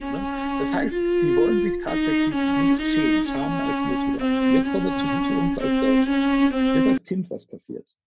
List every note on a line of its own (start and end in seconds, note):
0.00 0.91 C#4
0.91 1.84 F4
1.87 2.31 D#4
2.31 2.78 C#4
2.78 3.25 D#4
3.25 4.18 C#4
4.19 4.64 C4
4.64 5.57 C#4
5.60 6.06 C4
6.06 6.51 C#4
6.51 6.97 C4